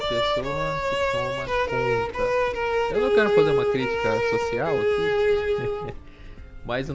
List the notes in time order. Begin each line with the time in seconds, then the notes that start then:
0.00 D5
0.43 C#5
1.47 B4
1.67 A#4
2.14 B4
2.53 A#4
2.93 G#4
3.78 A#4
4.65 G#4